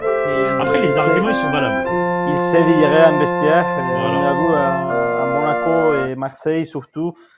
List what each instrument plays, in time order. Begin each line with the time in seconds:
0.00 tuba A3, trombone G4, horn C5, trumpet E5
0.33 tuba G3
0.63 tuba A3, trombone F4, trumpet F5
1.24 tuba C4, horn D5, trumpet G5
1.54 trombone E4, horn C5
1.84 tuba F3, trombone F4, trumpet A5
4.87 tuba A#3, horn D5, trumpet F5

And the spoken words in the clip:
que Après, les arguments, sait, ils sont valables. il sait digérer un vestiaire. Euh, Voilà. On l'a vu à, à Monaco et Marseille surtout.